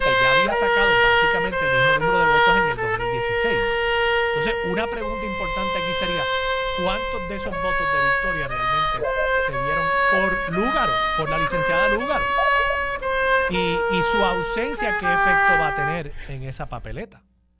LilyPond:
\new Staff \with { instrumentName = "oboe" } { \time 4/4 \tempo 4 = 120 c''4 ais'2 c''4 | ais'4. a'8 ais'2~ | ais'2 c''2~ | c''2. cis''4~ |
cis''4 dis''4 c''4 cis''4~ | cis''4 dis''4. cis''8 c''4 | cis''2 c''4 ais'4~ | ais'4. gis'8 g'2 | }